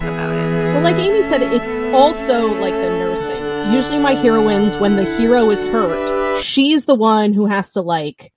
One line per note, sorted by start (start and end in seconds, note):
0.00 1.05 E3
0.00 1.08 B3
0.00 1.07 G#4
0.00 3.19 E5
1.07 3.22 A3
1.07 1.61 C#4
1.07 5.89 A4
1.63 2.16 B3
2.16 3.22 C#4
3.19 5.37 D3
3.19 4.82 D4
3.19 5.87 F#5
4.82 5.35 E4
5.38 6.43 D4
5.38 5.88 F#4
5.88 6.42 G4
5.88 6.43 B4
5.88 6.41 E5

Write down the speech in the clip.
about it. Well, like Amy said, it's also like the nursing. Usually, my heroines, when the hero is hurt, she's the one who has to like